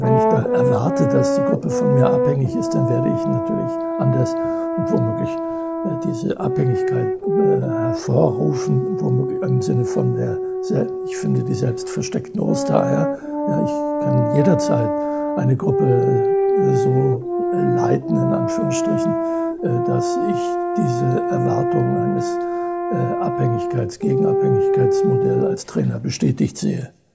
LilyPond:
\new Staff \with { instrumentName = "horn" } { \time 4/4 \tempo 4 = 75 a8 b8 cis'4 b4 e'4~ | e'1 | fis'4 g'8 e'8 fis'2~ | fis'2.~ fis'8 cis'8~ |
cis'8 d'2. g'8~ | g'4. f'4 e'4.~ | e'8 f'2.~ f'8~ | f'2 g'2 | }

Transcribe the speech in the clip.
wenn ich da erwarte, dass die Gruppe von mir abhängig ist, dann werde ich natürlich anders und womöglich äh, diese Abhängigkeit äh, hervorrufen, womöglich im Sinne von der, ich finde, die selbst versteckten Ostereier. Ja, ich kann jederzeit eine Gruppe äh, so leiten, in Anführungsstrichen, äh, dass ich diese Erwartung eines äh, Abhängigkeits-, Gegenabhängigkeitsmodells als Trainer bestätigt sehe.